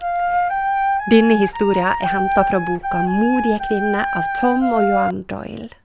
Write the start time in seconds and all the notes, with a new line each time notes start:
0.00 F5
0.49 G5
0.98 G#5
1.52 A#5
2.02 G5
2.51 G#5
2.82 G5
3.06 G#5
3.58 G5
4.60 F5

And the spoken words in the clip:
Denne historien er henta fra boka 'Modige kvinner' av Tom og Johan Doyle.